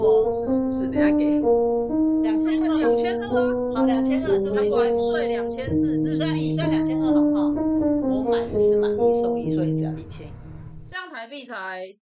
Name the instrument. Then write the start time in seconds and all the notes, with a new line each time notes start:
tuba
0.00 A3
0.23 A#3
0.46 C4
0.95 D4
1.42 A#3
1.89 D#4
2.82 A#3
3.30 B3
3.75 C4
4.25 G3
4.49 G#3
4.72 A#3
5.67 D#3
6.62 D#4
7.07 D4
7.56 D#4
7.80 D4
8.02 C4
8.25 A#3
8.52 G#3
8.97 A#3
9.43 D#3